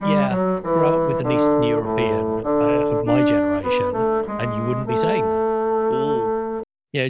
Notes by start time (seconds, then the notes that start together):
0.01 G3
0.29 F#3
0.63 E3
1.22 D3
1.82 A2
2.43 D3
3.05 D4
3.62 B3
3.92 A3
4.27 G#3
4.85 A3